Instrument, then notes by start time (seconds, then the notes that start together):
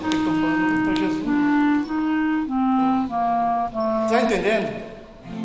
clarinet
0.00 D#4
1.23 D4
1.85 D#4
2.46 C4
3.08 A#3
3.71 A3